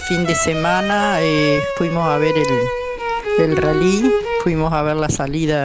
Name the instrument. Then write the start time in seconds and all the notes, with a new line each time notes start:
violin
0.00 F#5
0.24 E5
0.51 D#5
0.98 C#5
1.98 B4
2.97 A#4
3.24 G#4
3.49 F#4
4.01 G#4
4.24 A#4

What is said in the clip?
fin de semana eh, fuimos a ver el, el rally, fuimos a ver la salida